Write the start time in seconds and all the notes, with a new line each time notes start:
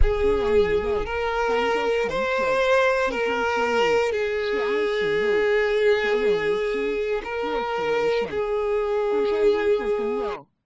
0.02 G#4
1.05 A#4
2.09 C5
3.10 A#4
4.11 G#4
7.24 A#4
8.30 G#4